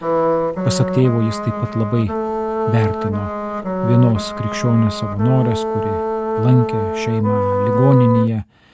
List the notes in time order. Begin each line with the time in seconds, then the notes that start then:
0.00 E3
0.55 F#3
1.02 G#3
2.07 A3
3.10 G#3
3.63 F#3
4.13 G#3
5.17 A3
7.22 B3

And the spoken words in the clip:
Pasak tėvo jis taip pat labai vertino vienos krikščionės savanorės, kuri lankė šeimą ligoninėje